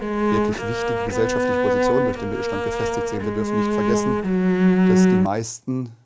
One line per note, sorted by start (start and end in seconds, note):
0.00 0.53 G#3
0.57 1.10 A#3
1.11 2.14 B3
2.14 3.20 A#3
3.21 4.23 G#3
4.23 5.26 F#3